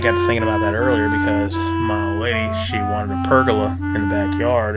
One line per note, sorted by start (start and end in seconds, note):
0.00 0.36 F4
0.36 0.74 E4
0.77 1.49 D4
1.49 2.25 E4
2.28 2.66 A3
2.67 3.04 B3
3.04 3.77 C4
3.77 4.53 D4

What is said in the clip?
got to thinking about that earlier because my old lady, she wanted a pergola in the backyard,